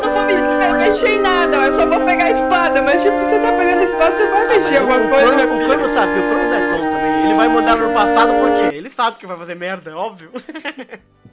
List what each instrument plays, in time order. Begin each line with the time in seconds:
0.00 bassoon B3, cello D4, horn D5, flute G5
0.96 bassoon C4, cello D#4, horn G4, flute D#5
1.95 horn C5, flute G5
2.89 bassoon D4, cello F4, flute F5
3.37 horn A#4
3.91 bassoon D#4, flute G5
4.82 cello D#4
5.81 bassoon D4, cello F4, flute G#5
6.79 bassoon D#4, cello D#4, flute G5
7.76 bassoon A#3, cello D4, flute F5
8.24 horn G#4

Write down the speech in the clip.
não vou me, Mas mexer em nada, eu só vou pegar a espada. Mas, tipo, você tá pegando a espada, você vai Ah, mexer em mas o, alguma o, coisa, Crono, o. Cronos sabe, o Cronos não é tonto também. Ele vai mandar ela no passado por quê? Ele sabe que vai fazer merda, é óbvio.